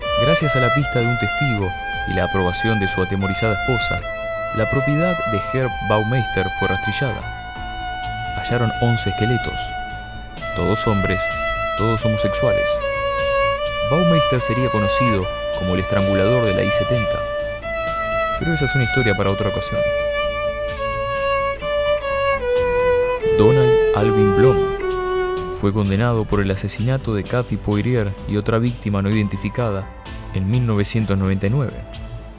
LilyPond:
\new Staff \with { instrumentName = "violin" } { \time 4/4 \tempo 4 = 75 d''8 e''8 f''4 g''2 | f''4 e''2 g''4~ | g''4 fis''2.~ | fis''4 e''2 d''4 |
cis''4 d''4 cis''4 d''4~ | d''2 e''4 fis''4 | d''2 cis''4 d''8 cis''8 | b'4 a'4 g'4 fis'4 | }